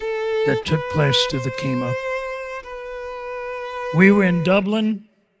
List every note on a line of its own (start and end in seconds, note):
0.00 0.63 A4
0.66 1.31 B4
1.31 2.63 C5
2.63 4.61 B4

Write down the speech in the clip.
that took place through the chemo. We were in Dublin,